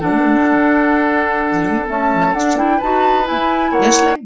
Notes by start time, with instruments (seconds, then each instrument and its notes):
0.00 clarinet D4, bassoon D4, oboe A4, flute F#5
1.87 clarinet A3, bassoon C#4, flute A5
2.33 bassoon D4, clarinet D4, flute F#5
2.56 clarinet E4, flute G5
2.77 bassoon D#4, clarinet F#4, oboe B4, flute A5
3.24 clarinet E4, bassoon E4, flute G#5
3.71 bassoon A#3, oboe C#5, flute F#5